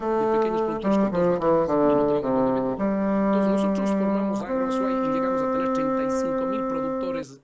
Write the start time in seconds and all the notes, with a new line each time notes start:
0.00 A3
0.82 G3
1.11 F3
1.39 E3
1.67 D3
2.21 C3
2.78 G3
4.46 C4